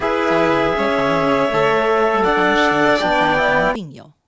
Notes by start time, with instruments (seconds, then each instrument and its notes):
0.00 cello E4, trombone G#4, violin B4, clarinet E5
0.75 cello C#4, violin C#5
1.49 cello A3, trombone A4
2.23 cello D4, violin D5, clarinet F#5
2.99 cello B3, trombone D4, clarinet G5
3.37 trombone E4